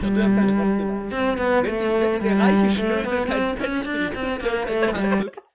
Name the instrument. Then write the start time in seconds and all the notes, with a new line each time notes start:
cello
0.01 G3
1.11 C4
1.37 B3
1.66 A3
2.20 G3
2.76 A3
3.04 B3
3.27 C4
3.59 C#4
3.85 D4
4.15 C4
4.40 A#3
4.67 A3
4.96 G3